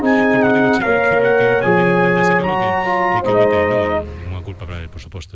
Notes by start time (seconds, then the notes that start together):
0.00 C4 D#4 G#4 G#5
0.42 F#5
0.81 A#3 A#4 C#5 F5
1.23 F#5
1.61 F3 G#4 G#5
2.42 F#3 F#4 A#5
2.85 F4
3.19 G#3 D#4 C5 D#5